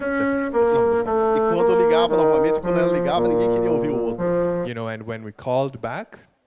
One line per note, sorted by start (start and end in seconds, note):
0.00 0.51 C#4
0.52 1.05 A#3
1.05 1.57 A3
1.57 2.07 A#3
2.07 2.59 D#3
2.62 3.14 F3
3.14 4.17 A#2
4.17 4.68 F3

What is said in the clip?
Just, just hung the phone up. E quando ligava novamente, quando ela ligava, ninguém queria ouvir o outro. You know, and when we called back,